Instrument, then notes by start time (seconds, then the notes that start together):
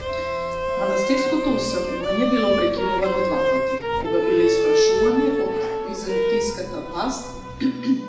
violin
0.00 C5
2.03 D5
2.76 A#4
3.03 C5
3.80 A#4
4.04 A4
6.06 A#4